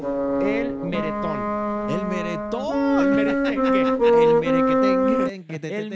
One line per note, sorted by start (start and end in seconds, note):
0.00 0.88 C#3
0.92 2.67 G#3
2.67 3.54 C#4
3.54 3.98 C4
3.98 4.42 A#3
4.43 5.29 C4